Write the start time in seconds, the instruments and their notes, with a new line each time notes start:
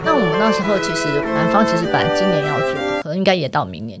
0.00 double bass F#3, horn A4, violin D5, trumpet D5
0.33 trumpet C5
0.61 double bass G#3, horn E4, trumpet B4, violin E5
1.24 double bass A3, trumpet A4, violin C5
1.82 double bass B3, horn D4, trumpet G4, violin D5
2.41 horn C4, double bass C4, violin E5
2.75 horn D4, violin F5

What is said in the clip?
那我们那时候其实南方其实本来今年要做，可能应该也到明年。